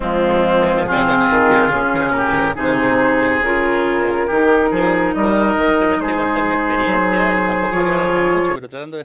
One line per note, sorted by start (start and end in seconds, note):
0.00 1.29 F3
0.00 0.86 G#3
0.00 0.85 C4
0.00 0.86 F4
0.86 1.72 C4
0.86 2.15 F4
0.86 2.11 G#4
1.29 1.69 D#3
1.69 2.55 C#3
1.69 2.54 C#4
2.11 2.55 G4
2.11 2.54 A#4
2.54 3.41 C3
2.54 3.40 D#4
2.54 4.26 G#4
2.54 3.43 C5
3.41 4.26 C#3
3.41 4.30 F4
3.41 5.14 A#4
4.26 4.71 D#3
4.26 7.72 D#4
4.26 4.69 G4
4.70 5.14 F3
4.70 5.13 G#4
5.14 5.56 G3
5.14 6.02 A#4
5.14 6.00 D#5
5.56 5.99 D#3
5.99 6.85 G#3
5.99 8.56 G#4
5.99 7.71 C5
6.86 7.71 F#3
7.71 8.56 F3
7.71 8.56 F4
7.71 8.56 C#5